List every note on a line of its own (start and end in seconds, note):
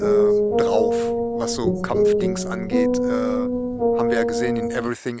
0.00 0.51 G#3
0.51 1.60 A#3
1.64 1.91 F#3
1.93 2.19 G#3
2.19 2.71 F#3
2.71 3.78 B3
3.78 4.87 A#3